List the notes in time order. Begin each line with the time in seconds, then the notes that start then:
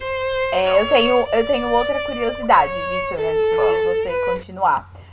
0.00 C5
0.65 C#5
1.25 D5
2.53 C#5
3.17 A4
4.07 B4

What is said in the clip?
É, eu, tenho, eu tenho outra curiosidade, Vitor, antes Fala. de você continuar.